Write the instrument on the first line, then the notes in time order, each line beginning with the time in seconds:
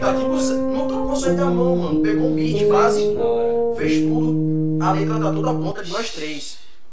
tuba
0.00 C4
1.25 F3
1.87 D#3
2.52 G#3
3.18 A#3
3.80 D#3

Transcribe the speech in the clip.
Tá tipo. Não trocou sair da mão, mano. Pegou um beat, base, Na hora. fez tudo. A letra tá toda pronta de nós três.